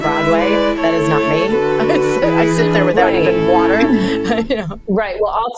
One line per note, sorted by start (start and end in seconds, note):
0.00 0.76 G#3
0.00 1.47 E4
0.00 0.75 B4
0.00 0.37 E5
0.39 0.76 D5
0.75 1.47 A3
0.75 2.22 A4
0.75 1.49 C#5
1.47 2.21 D3
1.47 2.22 F#4
1.47 2.96 B4
2.22 2.94 E3
2.22 2.56 E4
2.22 2.95 G#4
2.56 2.93 D4
2.94 4.40 A2
2.94 4.43 C#4
2.94 4.41 E4
2.94 4.44 A4